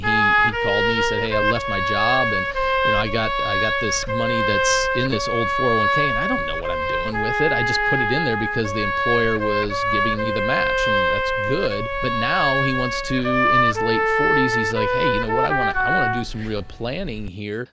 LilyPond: \new Staff \with { instrumentName = "oboe" } { \time 4/4 \tempo 4 = 118 gis'4 ais'4. c''8 cis''4~ | cis''4 c''4 cis''2 | c''2 cis''2~ | cis''4 c''4 gis'2~ |
gis'4 cis''4. c''8 cis''4 | c''2. cis''4~ | cis''2 d''4 a'4~ | a'4 b'4 a'8 g'8 fis'4 | }